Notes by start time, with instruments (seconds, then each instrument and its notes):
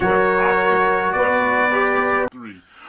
0.00 tuba F#3, trombone F#4, horn A#4, trumpet C#5
1.12 tuba B3, horn B4, trumpet D5
1.71 trombone G4